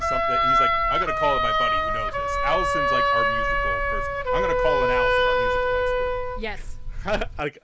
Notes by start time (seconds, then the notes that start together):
0.00 E5
1.05 D#5
2.12 C#5
4.25 B4